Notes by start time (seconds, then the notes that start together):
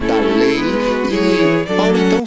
0.00 A3 C#4 E4 A4
0.54 G#3 B3 B4
0.85 F#4
1.08 F#3 E4 G#4 C#5
1.38 E3
1.65 F#3 D4 A4 D5
1.93 C#4 F#5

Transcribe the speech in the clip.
da lei e Paulo então